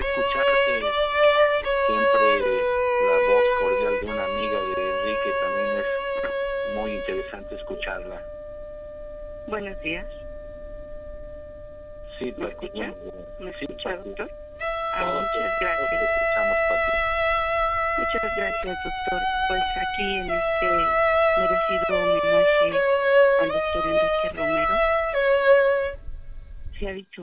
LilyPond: \new Staff \with { instrumentName = "violin" } { \time 4/4 \tempo 4 = 74 cis''4 d''4 cis''4 b'4~ | b'4 cis''2.~ | cis''4 d''2.~ | d''1~ |
d''2 e''2~ | e''2. fis''4~ | fis''4 e''2 d''4 | cis''4 dis''4 e''4 cis''4 | }